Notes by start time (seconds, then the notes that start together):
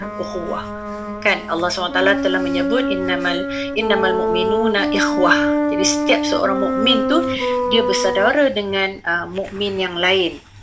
0.00 G#3
1.87 C#4
3.80 A3
4.76 D4
6.42 C4
7.37 B3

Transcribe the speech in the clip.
ukhuwah kan Allah SWT telah menyebut innamal innamal mu'minuna ikhwah. Jadi setiap seorang mukmin tu dia bersaudara dengan uh, mukmin yang lain.